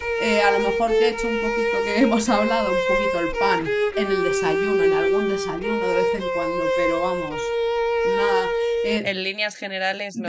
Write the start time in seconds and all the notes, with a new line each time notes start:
0.00 A#4
0.87 A4
1.11 A#4
2.26 C5
3.33 A#4
3.64 G#4
3.93 G4
5.61 A#4
6.19 C5
7.30 A#4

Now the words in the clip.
Eh, a lo mejor que he hecho un poquito, que hemos hablado, un poquito el pan en el desayuno, en algún desayuno de vez en cuando, pero vamos, nada. Eh, en líneas generales no.